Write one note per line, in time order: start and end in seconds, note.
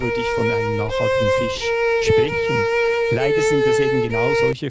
0.00 0.88 A#4
0.88 1.57 C5
1.60 2.05 A#4
2.05 2.27 A4
2.27 3.18 A#4
3.18 4.09 A4
4.10 4.53 A#4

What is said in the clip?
würde ich von einem nachhaltigen Fisch sprechen. Leider sind es eben genau solche